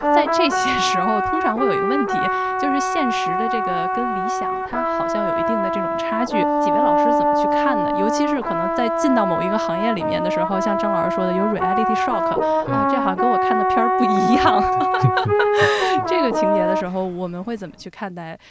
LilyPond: \new Staff \with { instrumentName = "trombone" } { \time 4/4 \tempo 4 = 114 d'8 e'8 fis'2 g'4 | fis'1~ | fis'4 e'2. | d'1 |
e'2. dis'4 | e'2 fis'4 e'8 dis'8 | cis'4 fis'2.~ | fis'4 gis'4 fis'8 e'8 dis'4 | }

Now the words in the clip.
在这些 时候，通常会有一个问题，就是现实。的这个跟理想，它好像有一定的这种差距。几位老师怎么去看呢？尤其是可能在进到某一个行业里面的时候，像张老师说的有 reality shock，哦，这好像跟我看的片儿不一样。这个情节的时候，我们会怎么去看待？